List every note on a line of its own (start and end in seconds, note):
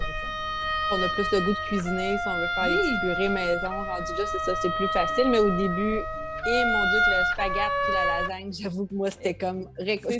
0.00 1.82 D#5
1.85 3.69 F5
3.69 6.42 D#5
6.42 7.34 F5
7.37 8.29 C#5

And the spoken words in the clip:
routine. On a plus le goût de cuisiner si on veut faire des purées maison. Rendu là, c'est ça, c'est plus facile. Mais au début, et mon Dieu, que le spaghette puis la lasagne, j'avoue que moi, c'était comme tu